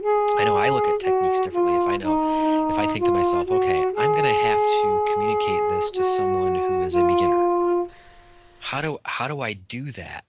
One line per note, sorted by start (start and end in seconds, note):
0.00 0.98 G#4
0.98 1.48 F#4
1.49 1.98 F4
2.00 2.96 D#4
2.96 3.44 F4
3.44 3.93 F#4
3.93 5.89 G#4
5.91 6.89 F#4
6.89 7.87 F4